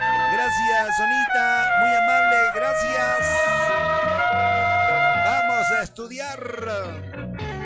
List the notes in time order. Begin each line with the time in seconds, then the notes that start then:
0.00 A5
0.86 G#5
1.28 F#5
1.69 F5
2.53 D#5
4.17 F5